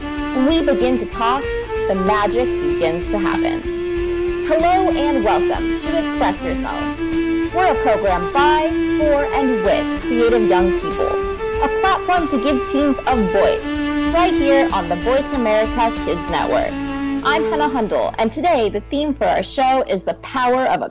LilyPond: \new Staff \with { instrumentName = "viola" } { \time 4/4 \tempo 4 = 108 d'4 f'4 g'8 ais'8 a'8 g'8 | f'4. e'4 f'4.~ | f'8 e'4 f'8 e'8 d'4 c'8 | d'8 e'4 a'4 g'8 f'8 e'8~ |
e'8 a'4 d'8 e'8 f'4 g'8~ | g'8 a'4 g'2 a'8~ | a'8 d'4 e'4 d'4.~ | d'2 cis'4 a4 | }